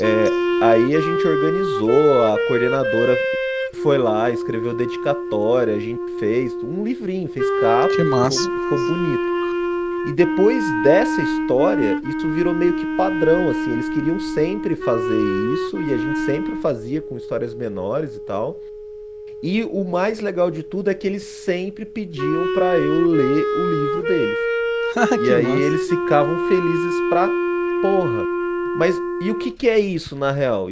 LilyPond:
\new Staff \with { instrumentName = "clarinet" } { \time 4/4 \tempo 4 = 65 f'4 g'4 a'8 ais'8 c''4 | f'1 | g'4 f'2 dis'4~ | dis'8 d'8 dis'2. |
fis'4 dis'4 gis'2~ | gis'1 | fis'4 gis'4 ais'4 gis'8 fis'8 | f'1 | }